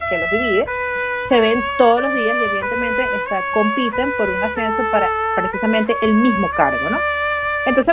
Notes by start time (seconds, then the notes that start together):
0.00 E5
0.66 B4
1.30 C#5
1.96 D5
2.61 B4
3.25 C#5
3.91 B4
4.56 A4
5.52 B4
5.87 C#5
6.52 D5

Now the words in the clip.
que los divide se ven todos los días y evidentemente está, compiten por un ascenso para precisamente el mismo cargo, ¿no? Entonces,